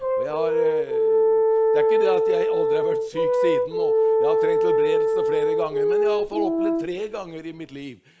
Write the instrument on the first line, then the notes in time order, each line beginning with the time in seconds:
horn
0.00 C5
0.30 A#4
0.87 A4
3.13 B4
3.71 A4
5.70 G#4
6.31 E4